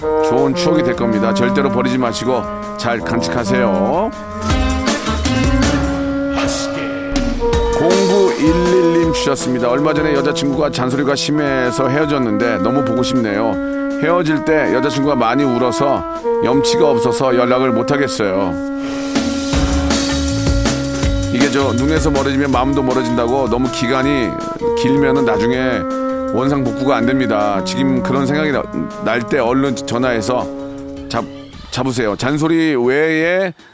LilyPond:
\new Staff \with { instrumentName = "bassoon" } { \time 4/4 \tempo 4 = 61 dis8 f8 g4 gis4 e,8 g8 | gis4. cis'2 ais8~ | ais8 b4 e2 e'8~ | e'8 c'4 cis'4 dis'4 e'8~ |
e'8 ais4 c'4 cis'4.~ | cis'2. dis'4 | e'4 ais4 c'4 cis'4 | fis4 gis4 cis2 | }